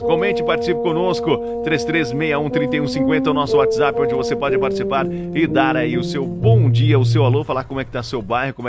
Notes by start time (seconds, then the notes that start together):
0.00 A#3
2.50 B3
2.93 C4
3.48 A3
3.93 A#3
4.47 G3
4.96 F3
5.47 D#3
5.91 F3
6.41 A#2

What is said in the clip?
Comente, participe conosco, 33613150 é o nosso WhatsApp, onde você pode participar e dar aí o seu bom dia, o seu alô, falar como é que tá seu bairro, como